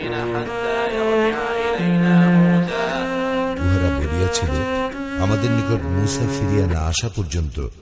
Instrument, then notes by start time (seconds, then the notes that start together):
cello
0.02 A#2
0.46 A#3
0.90 A3
1.33 A#3
1.78 F3
2.67 A#3
2.90 C4
3.57 C#4
4.04 A#3
4.47 C4
4.92 C#4
5.80 C#3